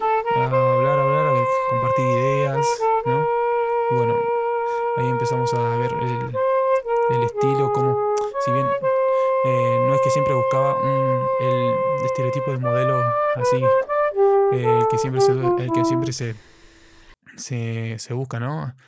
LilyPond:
\new Staff \with { instrumentName = "saxophone" } { \time 4/4 \tempo 4 = 119 a'8 ais'8 c''2.~ | c''4 ais'8 a'8 ais'2~ | ais'1~ | ais'8 c''4 ais'4 gis'4.~ |
gis'8 cis''4 c''2~ c''8~ | c''1~ | c''4 d''4. b'8 c''8 d''8 | g'4 a'4 g'8 f'8 e'4 | }